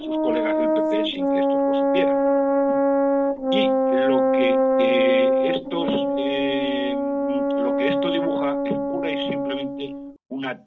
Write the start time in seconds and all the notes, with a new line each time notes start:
0.00 D#4
1.10 C#4
3.36 C4
5.64 C#4